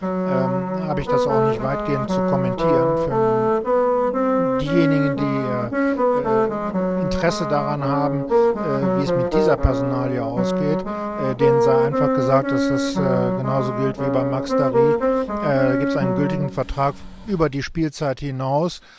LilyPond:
\new Staff \with { instrumentName = "bassoon" } { \time 4/4 \tempo 4 = 116 fis2 b8 a8 gis4 | fis4 e4 a4 b4 | c'4 cis'4 gis4 cis'8 b8 | a8 gis8 fis4 gis4 cis4 |
ais8 gis8 fis8 f8 dis8 cis4. | fis4 gis4 ais4 c'4 | cis'4 fis4 gis4 cis4 | c'8 ais8 c'8 gis8 cis'4 fis4 | }